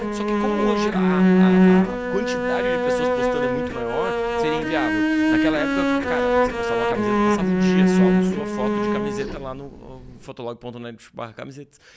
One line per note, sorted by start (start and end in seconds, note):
0.00 0.92 G#3
0.93 1.85 F#3
1.85 3.70 B3
3.70 4.62 A#3
4.62 5.54 D#4
5.56 6.02 C#4
6.03 6.50 B3
6.50 6.95 A#3
6.95 7.38 G#3
7.38 8.31 F#3
8.35 9.27 G#3